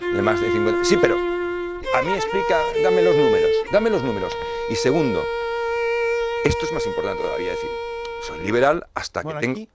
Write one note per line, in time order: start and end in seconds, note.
0.00 1.82 F4
1.84 2.05 C5
2.05 2.16 A#4
2.16 2.28 A4
2.28 2.73 A#4
2.73 3.64 A4
3.66 8.66 A#4